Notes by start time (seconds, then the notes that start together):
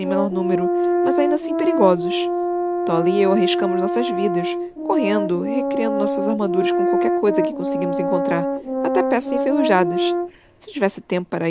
0.00 C#4
0.31 F4
1.39 E4
1.93 F4
4.76 D#4
5.32 C#4
6.40 F4
7.23 D#4
7.51 C#4
8.63 C4
9.19 C#4
9.46 D#4
9.74 F4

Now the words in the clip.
em menor número, mas ainda assim perigosos. Tolly e eu arriscamos nossas vidas, correndo, recriando nossas armaduras com qualquer coisa que conseguimos encontrar, até peças enferrujadas. Se tivesse tempo para